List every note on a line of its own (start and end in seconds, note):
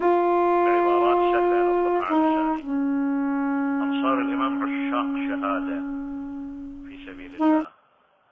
0.00 2.02 F4
2.08 2.58 D#4
2.58 7.36 C#4
7.36 7.62 D#4